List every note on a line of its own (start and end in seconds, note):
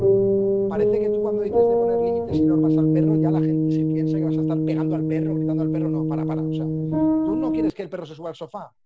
0.00 0.73 G3
0.73 1.50 G#3
1.52 2.29 A#3
2.30 6.92 D#3
6.92 7.69 D#4